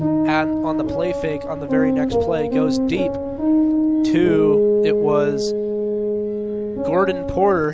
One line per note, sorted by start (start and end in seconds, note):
0.00 0.85 D#4
0.85 1.68 C#4
1.68 2.10 C4
2.11 2.50 A#3
2.50 2.92 C4
2.96 3.38 C#4
3.38 4.23 D#4
4.23 6.75 G#3
6.75 7.60 C#4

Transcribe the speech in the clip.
and on the play fake on the very next play, goes deep to it was Gordon Porter.